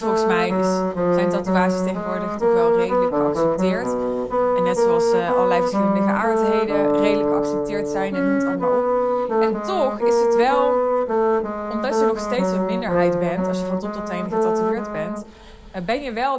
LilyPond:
\new Staff \with { instrumentName = "bassoon" } { \time 4/4 \tempo 4 = 126 a4 fis4 f4 fis4 | gis4 ais4 b8 d8 e8 fis8 | b,4 b4 ais4 b4 | g4 a4 d2~ |
d4 cis'4 b4. a8 | gis4 ais4 b4~ b16 a8. | gis4 a8 gis8 fis4 f4 | fis4 gis4 a4 gis4 | }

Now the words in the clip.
Volgens mij is, zijn tatoeages tegenwoordig toch wel redelijk geaccepteerd. En net zoals uh, allerlei verschillende geaardheden redelijk geaccepteerd zijn en noem het allemaal op. En toch is het wel, omdat je nog steeds een minderheid bent, als je van top tot teen getatoeëerd bent, uh, ben je wel